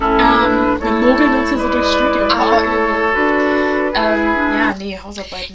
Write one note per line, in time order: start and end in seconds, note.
0.00 0.77 A2
0.00 0.38 C#4
0.00 0.75 E4
0.00 0.38 A4
0.38 0.79 D4
0.38 0.78 B4
0.79 1.54 A3
0.79 3.12 E4
0.79 1.57 A4
0.79 1.58 C#5
1.54 2.33 G#3
1.54 2.35 B4
1.54 2.36 D5
2.34 3.13 A3
2.34 3.92 A4
2.34 3.14 C#5
3.12 3.94 D4
3.12 3.91 F#4
3.12 4.72 B4
3.92 4.34 E4
3.92 4.72 E4
3.92 4.71 G#4
4.34 4.72 D4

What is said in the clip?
ähm, wir mogeln uns hier so durchs Studium. wa? Aber übel. Ähm, ja, nee, Hausarbeiten.